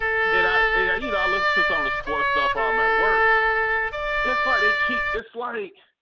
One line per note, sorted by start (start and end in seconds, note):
0.00 1.01 A4
1.01 2.02 D5
2.05 2.55 C#5
2.55 3.92 A4
3.92 5.19 D5